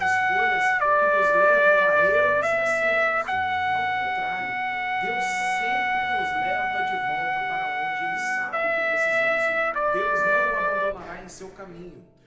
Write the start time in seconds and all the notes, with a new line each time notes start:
0.00 F#5
0.80 D5
2.42 E5
3.27 F#5
8.52 E5
9.74 D5